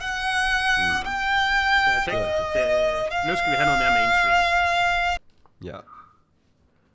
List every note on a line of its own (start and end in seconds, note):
0.00 1.03 F#5
1.04 2.07 G5
2.10 3.10 D#5
3.10 5.17 F5